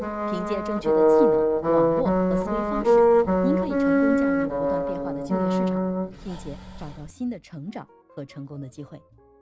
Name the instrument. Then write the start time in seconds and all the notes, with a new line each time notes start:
bassoon
0.00 G#3
0.83 D#3
1.61 E3
2.04 F#3
2.44 G#3
2.83 A#3
3.25 F#3
3.68 C#4
4.47 C#3
5.28 F#3